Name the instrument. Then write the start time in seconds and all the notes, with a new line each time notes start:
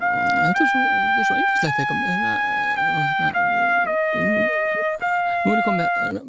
trumpet
0.00 F5
0.54 G5
1.65 G#5
2.76 G5
3.33 F5
3.86 D#5
5.01 F5